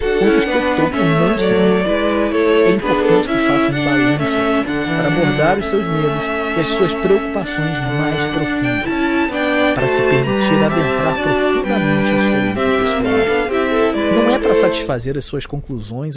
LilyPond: <<
  \new Staff \with { instrumentName = "violin" } { \time 4/4 \tempo 4 = 129 fis''2 e''4 d''4~ | d''4 cis''4 b'8 a'8 e''4 | fis''4 e''4 fis''2 | e''1 |
fis''2~ fis''8 g''8 a''4 | g''4 a''4 ais''4 a''4~ | a''4 g''2 e''4 | f''4 e''4 d''4 c''4 | }
  \new Staff \with { instrumentName = "violin" } { \time 4/4 a'4 b'4 cis''2 | b'4 a'4 gis'4 a'4~ | a'1~ | a'1~ |
a'1 | d''4 c''4 b'4 e''4 | d''4 b'2 g'4 | a'4 g'8 a'8 b'4 a'4 | }
  \new Staff \with { instrumentName = "viola" } { \time 4/4 fis'8 e'8 d'4 cis'8 b8 a4 | e'2 d'4 e'4 | d'4 cis'4 d'2 | cis'1 |
d'2. e'4 | d'4 fis'4 g'2 | fis'4 d'2 c'4~ | c'8 d'8 e'2. | }
  \new Staff \with { instrumentName = "cello" } { \time 4/4 d'8 cis'8 b4 a4 fis4 | gis4 a4 b4 cis'4 | d'4 a4 d8 e8 fis8 d8 | a1 |
d'4 d4 d'4 cis'4 | b4 a4 g4 c'4 | d'4 g2 c'8 ais8 | a8 b8 c'4 gis4 a4 | }
>>